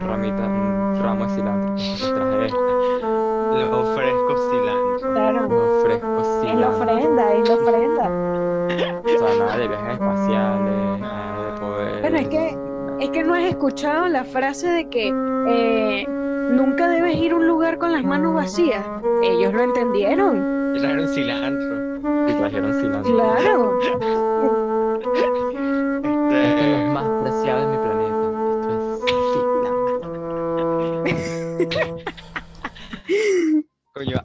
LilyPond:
\new Staff \with { instrumentName = "bassoon" } { \time 4/4 \tempo 4 = 60 g2 c'8 b8 a4 | b4 c'8 ais8 a4 ais4 | f4 ais8 gis8 g4 gis4 | cis2. c'4 |
cis'4 cis4 fis8 gis8 ais8 b8 | cis'2 d'8 cis'8 b4 | a4 b8 cis'8 d'4 a4~ | a4 b4 e2 | }